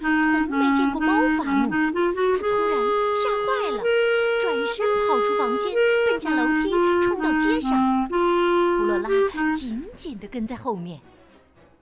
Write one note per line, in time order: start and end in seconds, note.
0.00 0.48 D#4
0.48 0.95 C#4
0.97 1.42 D#4
1.42 1.66 C#4
1.68 1.92 D#4
1.92 2.13 F4
2.13 2.37 F#4
2.40 3.81 G#4
3.81 4.76 A#4
4.77 5.71 G#4
5.71 6.19 A#4
6.22 6.68 D#4
6.68 7.16 F4
7.16 7.60 D#4
7.60 8.07 C4
8.09 9.04 F4
9.05 9.29 G4
9.33 9.57 D#4